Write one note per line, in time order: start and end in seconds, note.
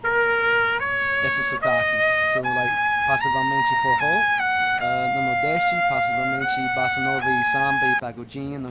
0.03 0.79 A#4
0.79 1.59 C#5
1.61 2.41 D#5
2.43 3.20 G#5
3.20 4.00 A#5
4.00 4.39 G#5
4.39 4.79 F#5
4.80 6.40 F5
6.40 7.20 F#5
7.20 8.00 G#5